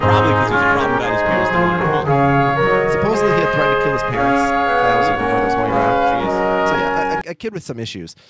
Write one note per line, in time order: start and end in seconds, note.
0.00 0.50 G#2
0.00 0.48 C4
0.00 0.50 D#4
0.00 0.76 G#4
0.50 1.27 G#3
0.50 1.04 C#4
0.50 0.76 F4
0.76 1.01 G4
0.76 1.02 A#4
1.01 1.54 D#4
1.01 2.04 G#4
1.01 2.06 C5
1.29 1.53 F#3
1.53 1.79 F3
1.53 1.80 F4
1.80 2.07 D#3
1.80 2.04 F#4
2.04 2.59 C#3
2.04 2.55 G#4
2.04 3.12 C#5
2.04 2.58 F5
2.55 3.10 F#3
2.55 3.07 A#4
2.62 4.13 D#5
3.10 4.13 G#3
3.10 5.17 G#4
3.10 4.12 C5
4.12 4.66 C#4
4.12 5.66 C#5
4.12 5.16 F5
4.66 5.17 B3
5.16 5.69 A#3
5.16 7.21 C#4
5.16 5.68 F#5
5.66 6.20 G#3
5.66 6.18 B4
5.66 6.22 F5
6.18 7.21 F#3
6.18 7.21 A#4
6.18 6.72 D#5
6.72 7.21 G#5